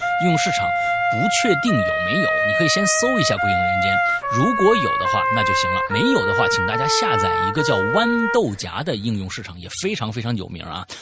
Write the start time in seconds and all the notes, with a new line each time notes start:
0.00 F5
1.67 D#5
3.37 F5
4.22 C#5
5.04 C5
5.90 A#4
6.71 A4
7.56 A#4